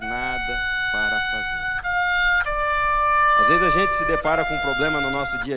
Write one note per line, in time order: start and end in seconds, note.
0.00 1.82 F#5
1.83 2.44 F5
2.45 4.24 D5
4.24 5.45 F5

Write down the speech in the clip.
nada para fazer. Às vezes a gente se depara com um problema no nosso dia